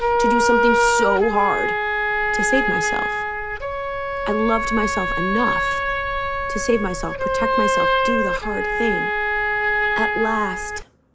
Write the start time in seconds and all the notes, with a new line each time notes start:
0.00 A#4
1.19 G#4
3.60 C#5
7.18 C5
8.41 G#4